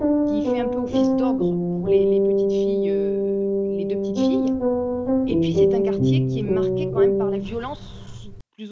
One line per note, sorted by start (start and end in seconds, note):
0.00 0.44 D4
0.44 0.90 B3
0.92 1.38 C4
1.38 1.84 F3
1.85 4.16 G3
4.16 4.60 C4
4.60 5.06 B3
5.06 5.29 C4
5.30 5.53 E3
5.54 5.98 G3
5.98 6.44 C3
6.47 6.93 F#3
6.95 7.41 G3